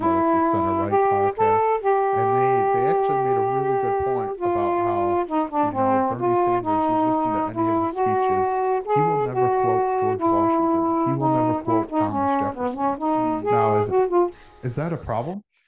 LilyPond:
\new Staff \with { instrumentName = "saxophone" } { \time 4/4 \tempo 4 = 134 e'2 g'4 a'4 | g'1~ | g'4.~ g'16 f'2 dis'16~ | dis'16 d'8 c'4 f'4 dis'4~ dis'16~ |
dis'8. e'4 fis'2 gis'16~ | gis'8. fis'2 e'4~ e'16~ | e'4 dis'4 e'8 dis'8 cis'4 | b8 cis'8 dis'4 gis'4 fis'8 f'8 | }